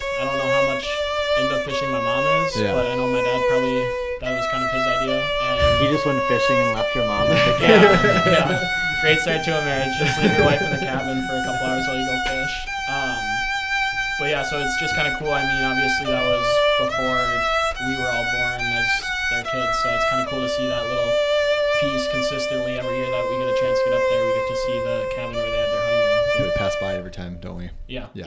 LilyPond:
\new Staff \with { instrumentName = "violin" } { \time 4/4 \tempo 4 = 71 cis''4 d''4 cis''4 b'4~ | b'4 e''4 d''4 cis''4 | d''4 e''4 fis''4 g''4~ | g''4 fis''2 g''4~ |
g''4 fis''4 g''4 d''4 | e''4 fis''4 g''8 fis''8 e''4 | d''2. c''4~ | c''2 d''2 | }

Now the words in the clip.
I don't know how much into fishing my mom is, Yeah. but I know my dad probably that was kind of his idea, and He just went fishing and left your mom at the yeah, cabin. yeah, great start to a marriage. Just leave your wife in the cabin for a couple hours while you go fish. Um, but yeah, so it's just kind of cool. I mean, obviously that was before we were all born as their kids, so it's kind of cool to see that little piece consistently every year that we get a chance to get up there. We get to see the cabin where they had their honeymoon. yeah we pass by it every time don't we Yeah, Yeah.